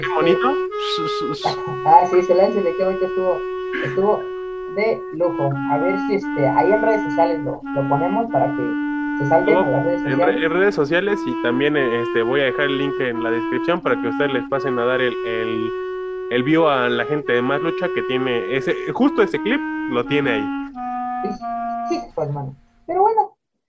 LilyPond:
\new Staff \with { instrumentName = "clarinet" } { \time 4/4 \tempo 4 = 87 fis'4 gis'4 fis'2~ | fis'2.~ fis'8 e'8 | cis'4 d'2 cis'4 | d'1 |
e'4 f'4 fis'4 e'4 | cis'4 fis'2. | gis'4 fis'2~ fis'8 e'8 | dis'4 cis'4 b4 ais4 | }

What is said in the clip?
qué este- bonito. Ah, sí, se lance de qué bonito estuvo, estuvo de lujo. A ver si este, ahí en redes sociales lo, lo ponemos para que se Luego, a las redes En, sociales. re- en redes sociales y también este, voy a dejar el link en la descripción para que ustedes les pasen a dar el, el, el view a la gente de Más Lucha que tiene ese, justo ese clip, lo tiene ahí. Hijos, mano. Pero bueno,